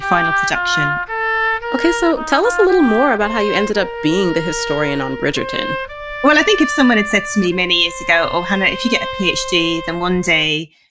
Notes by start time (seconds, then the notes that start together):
0.00 G4
0.52 F4
1.08 A4
1.60 A#4
2.15 D#4
2.43 F4
2.67 G4
3.19 C5
3.73 A#4
5.34 C5
5.88 D5
7.50 C5